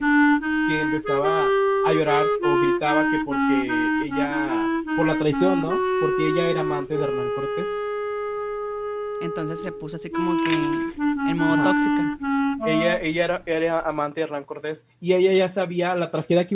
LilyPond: \new Staff \with { instrumentName = "clarinet" } { \time 4/4 \tempo 4 = 148 d'4 dis'4. gis'8 g'4~ | g'4 gis'4 f'4 dis'4 | cis'4 dis'4 cis'8 dis'8 e'4 | dis'4 cis'4 fis'2~ |
fis'4 gis'2.~ | gis'1~ | gis'4 e'2 d'8 cis'8 | d'2 cis'4 a4 | }